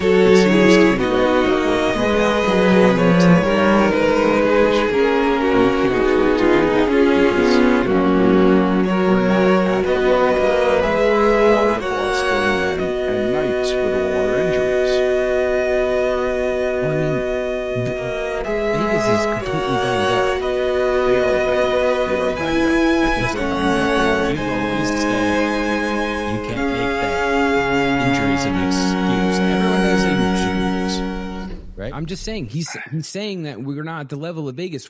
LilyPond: <<
  \new Staff \with { instrumentName = "violin" } { \time 4/4 \tempo 4 = 61 cis''4 dis''2 cis''4 | b'4 ais'4 gis'2 | fis'4 cis''4 dis''4 e''4 | fis''4 dis''2.~ |
dis''2~ dis''8. e''4 fis''16~ | fis''8. dis''2 gis''4 fis''16~ | fis''8. gis''2~ gis''16 f''4~ | f''4 fis''2. | }
  \new Staff \with { instrumentName = "violin" } { \time 4/4 a'8 gis'8 fis'4 b'4. ais'8~ | ais'8 gis'4 fis'4 f'16 dis'16 f'4 | cis'4 ais'4 b'2 | cis''4 b'2.~ |
b'2.~ b'8. cis''16~ | cis''8. b'2. cis''16~ | cis''8. c''2~ c''16 gis'4~ | gis'4 ais'2. | }
  \new Staff \with { instrumentName = "viola" } { \time 4/4 fis'8 e'8 dis'4 gis'4. dis'8~ | dis'4 cis'4 dis'4 cis'8 b8 | ais4 fis'2 gis'4 | fis'1~ |
fis'2~ fis'8. gis'4 fis'16~ | fis'2~ fis'8. e'4 cis'16~ | cis'8. dis'2~ dis'16 cis'4~ | cis'1 | }
  \new Staff \with { instrumentName = "cello" } { \time 4/4 fis4 b8 ais8 gis8 fis8 f8 g8 | gis4 ais4 b4 cis'4 | fis2 b8 ais8 gis4 | ais4 b2.~ |
b2~ b16 ais8 gis4 ais16~ | ais8. b2 e'4 a16~ | a8. gis2~ gis16 cis'4 | cis4 fis2. | }
>>